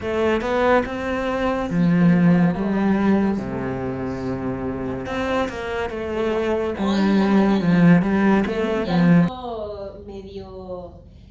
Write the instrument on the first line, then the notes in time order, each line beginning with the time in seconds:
cello
0.00 A3
0.41 B3
0.85 C4
1.70 F3
2.54 G3
3.38 C3
5.06 C4
5.49 A#3
5.89 A3
6.78 G3
7.61 F3
8.01 G3
8.46 A3
8.87 F3